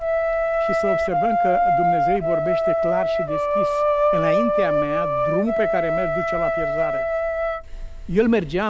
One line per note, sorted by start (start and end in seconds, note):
0.00 1.09 E5
1.10 2.19 F5
2.20 3.27 E5
3.27 5.44 D5
5.44 7.63 E5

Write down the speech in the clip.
și să observăm că Dumnezeu îi vorbește clar și deschis înaintea mea, drumul pe care merg duce la pierzare. El mergea